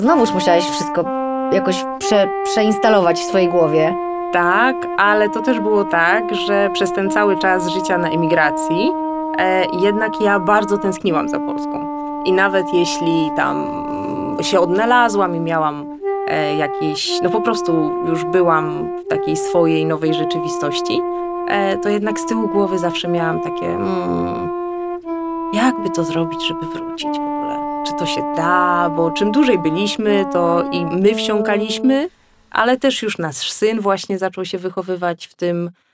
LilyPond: \new Staff \with { instrumentName = "saxophone" } { \time 4/4 \tempo 4 = 60 d'4 c'4 g'4 f'4~ | f'4 dis'4 f'4 dis'4~ | dis'2. d'4~ | d'1 |
g'4 f'2 g'4 | f'2 e'4 f'4~ | f'4 e'2 d'4~ | d'2 cis'4 a4 | }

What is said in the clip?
Znowuż musiałaś wszystko jakoś prze, przeinstalować w swojej głowie. Tak, ale to też było tak, że przez ten cały czas życia na emigracji e, jednak ja bardzo tęskniłam za Polską. I nawet jeśli tam się odnalazłam i miałam e, jakieś, no po prostu już byłam w takiej swojej nowej rzeczywistości, e, to jednak z tyłu głowy zawsze miałam takie, mm, jakby to zrobić, żeby wrócić w ogóle? Czy to się da? Bo czym dłużej byliśmy, to i my wsiąkaliśmy, ale też już nasz syn właśnie zaczął się wychowywać w tym